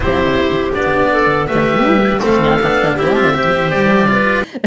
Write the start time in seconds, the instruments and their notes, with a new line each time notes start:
0.00 double bass C4, cello E4, clarinet G4, oboe C5
0.72 double bass B3, cello D4, oboe D5
1.11 clarinet A4
1.46 double bass A3, cello G4, clarinet B4, oboe E5
1.83 double bass G3
2.20 double bass A3, cello C4, clarinet A4, oboe F5
2.60 double bass B3, cello D4
2.94 double bass C4, cello E4, clarinet G4, oboe E5
3.15 cello F4
3.33 cello G4, clarinet C5
3.70 double bass G3, oboe D5
4.07 cello F4, clarinet B4